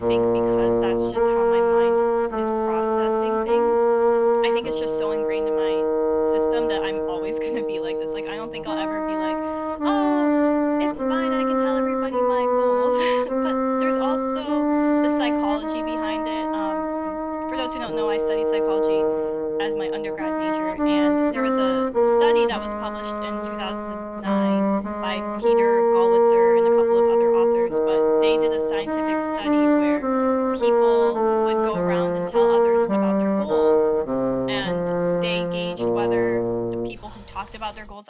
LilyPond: \new Staff \with { instrumentName = "bassoon" } { \time 4/4 \tempo 4 = 52 ais,4 ais4 a4 ais4 | dis2.~ dis8 dis'8~ | dis'8 d'4 c'4 b4 c'8~ | c'8 d'4 dis'2 dis8~ |
dis4. dis'8 d'8 c'8 ais8 gis8~ | gis4 g8 gis8 ais2 | dis4 dis'8 d'8 c'8 ais8 a8 f8 | ais8 g8 dis8 c8 f4 ais,4 | }